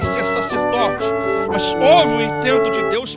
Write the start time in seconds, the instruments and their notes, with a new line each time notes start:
0.00 tuba F#3, trombone C#4, horn A#4, trumpet E5
0.48 tuba B3, trombone D4, horn F#4, trumpet D5
0.74 horn D4, trombone G4
0.97 tuba A3, trombone C#4, horn A4, trumpet E5
1.24 tuba G3
1.49 tuba F#3, trombone D4, trumpet F#5
1.73 tuba E3
1.97 tuba D3
2.47 tuba A3, trombone C#4, trumpet E5
2.71 horn G4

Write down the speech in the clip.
ser sacerdote. Mas houve o intento de Deus